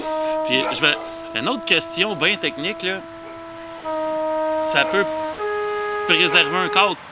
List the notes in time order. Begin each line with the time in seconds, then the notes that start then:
0.00 D#4
0.76 E4
3.83 D#4
5.38 G#4